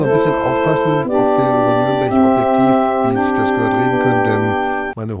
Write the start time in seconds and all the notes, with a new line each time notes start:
0.00 A3 E4 A4 C5
1.03 B3 D4 G4 D5
2.09 C4 E5
3.11 D4 G5
3.90 B3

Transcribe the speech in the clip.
wir ein bisschen aufpassen, ob wir über Nürnberg objektiv, wie sich das gehört, reden können, denn meine